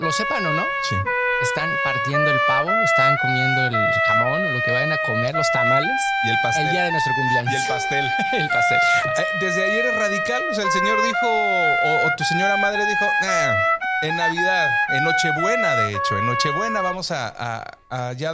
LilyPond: \new Staff \with { instrumentName = "trumpet" } { \time 4/4 \tempo 4 = 113 cis''2 b'4 cis''4 | d''4 e''4 fis''4 e''4 | dis''2 e''4 g''4~ | g''4 a''4 g''2 |
f''4 dis''2. | c''4 f''2 g''4 | gis''4 e''4 fis''8 gis''16 a''16 gis''4 | fis''4 e''4 cis''2 | }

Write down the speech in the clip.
lo sepan o no. Sí están partiendo el pavo, están comiendo el jamón o lo que vayan a comer, los tamales. Y el pastel. El día de nuestro cumpleaños. Y el pastel. el pastel. Eh, desde ayer es radical. O sea, el señor dijo, o, tu señora madre dijo, en Navidad, en Nochebuena, de hecho, en Nochebuena vamos a, ya